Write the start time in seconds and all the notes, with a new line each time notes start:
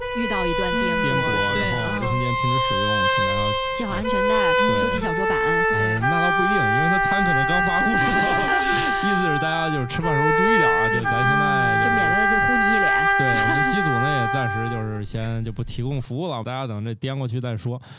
0.00 B4
2.00 C5
4.03 B4
5.01 A4
6.00 G4
10.02 A4
11.03 G4